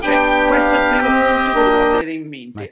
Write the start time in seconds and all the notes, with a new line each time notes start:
0.00 B3 D4 G4 G5
0.51 F5
1.00 C4 D#5
1.51 A#3 D4